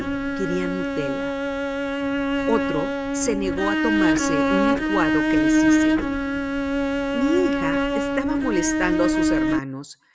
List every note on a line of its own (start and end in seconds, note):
0.00 3.57 C#4
3.57 4.17 D#4
4.17 4.77 C#4
4.78 5.98 D#4
6.00 8.40 C#4
8.41 9.59 D#4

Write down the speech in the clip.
quería Nutella. Otro se negó a tomarse un licuado que les hice. Mi hija estaba molestando a sus hermanos